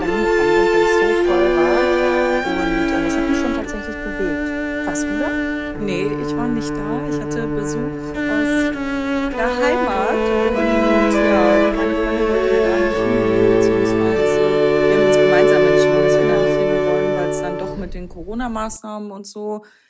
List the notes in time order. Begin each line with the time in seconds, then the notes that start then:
0.00 F4 A4 A5
1.23 B3 D5 G5
2.43 C#4 E4 A4
3.62 D4 F#5
5.76 D3
8.14 D4
8.73 C#4
9.31 B3 B4
9.92 A3
10.52 G#3 E4 E5
11.13 D5
11.72 A3 A4 C#5
12.31 F#4
12.63 F4
12.95 A2 G4
14.15 D3 F#4 D5